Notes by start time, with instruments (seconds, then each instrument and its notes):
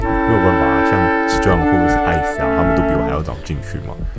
0.00 bassoon C#4, clarinet E4, oboe A4, flute G5
1.55 bassoon D4, clarinet D4, flute F#5
2.33 bassoon A3, clarinet C#4, flute E5